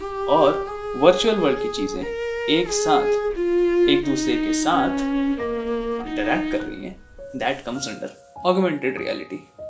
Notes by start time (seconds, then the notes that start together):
0.00 G4
0.66 G#4
2.01 A#4
2.65 G#4
3.36 F4
4.03 D#4
4.71 C#4
5.37 A#3
6.05 D#4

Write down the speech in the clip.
और वर्चुअल वर्ल्ड की चीज़ें एक साथ, एक दूसरे के साथ इंटरेक्ट कर रही हैं। That comes under augmented reality